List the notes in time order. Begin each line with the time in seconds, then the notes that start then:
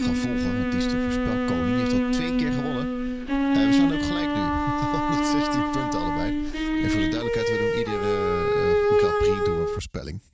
0.00 B3
3.28 C#4
3.91 D4
6.53 D#4
7.21 A#4
7.86 G#4